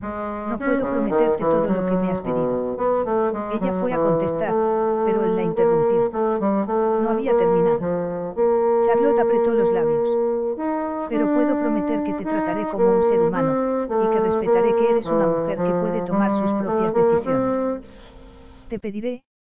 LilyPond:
\new Staff \with { instrumentName = "bassoon" } { \time 4/4 \tempo 4 = 108 gis4 cis'8 cis8 dis8 e8 fis4 | b,4 b8 a8 gis8 fis8 e4 | a2 ais4 a8 g8 | a4 ais4 f4 ais4~ |
ais2. dis'4 | d'2 dis'4 ais4 | c'4 a4 ais4 e4 | f4 g4 a8 ais8 c'4 | }